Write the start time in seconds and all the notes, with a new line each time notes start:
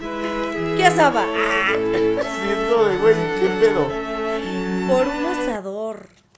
0.00 G#3 E4 B4 E5
0.53 E3 G#4
1.11 A3 A4 C#5
1.63 A2 C#4 E4 A4
2.21 A3 A4 E5
2.76 D3 D4 F#5
3.02 E3
3.35 F#3
3.61 D3
3.88 A3 C#4 E5
4.41 F#3 A5
4.97 B3 D4 B4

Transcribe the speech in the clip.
¿Qué asaba? Ah, sí es como de, güey, ¿qué pedo? por un asador.